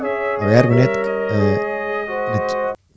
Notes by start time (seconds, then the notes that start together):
0.00 C#4 G#4 C#5 E5
0.40 D#5
0.70 G3 A#4 E5
1.06 D#5
1.35 G#3 G#4
2.07 F#4 C5